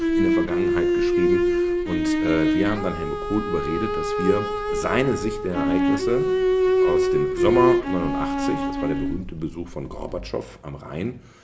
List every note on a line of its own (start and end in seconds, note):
0.00 0.46 E4
0.49 1.85 F4
1.85 2.75 D#4
2.75 5.50 G#4
5.54 5.99 C#4
5.99 7.36 F#4
7.36 7.81 F4
7.83 9.20 C#4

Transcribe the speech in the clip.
in der Vergangenheit geschrieben und äh, wir haben dann Helmut Kohl überredet, dass wir seine Sicht der Ereignisse aus dem Sommer 89, das war der berühmte Besuch von Gorbatschow am Rhein,